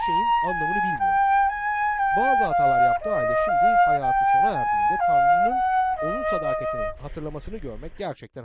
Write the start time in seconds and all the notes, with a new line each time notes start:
0.00 A#5
0.47 G#5
0.99 G5
1.48 G#5
1.98 G5
2.48 F5
3.01 D#5
3.48 F5
4.01 G5
4.52 G#5
5.00 F5
5.48 F#5
5.96 D#5